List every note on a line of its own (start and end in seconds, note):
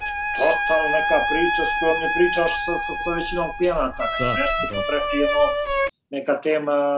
0.00 3.99 G#5
3.99 4.70 E5
4.73 5.65 D5
5.65 5.89 C#5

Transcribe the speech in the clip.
Totalno neka priča s kojom ne pričaš sa, sa, sa većinom klijenata. Da, nešto da. potrefi ono, neka tema